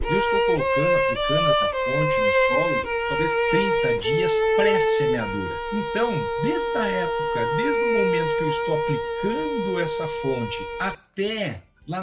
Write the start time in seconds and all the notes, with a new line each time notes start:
0.03 A#4
0.57 C5
1.15 D5
1.72 C5
2.84 A#4
4.03 A4
5.19 A#4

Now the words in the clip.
Eu estou colocando, aplicando essa fonte no solo talvez 30 dias pré-semeadura. Então, desde a época, desde o momento que eu estou aplicando essa fonte até lá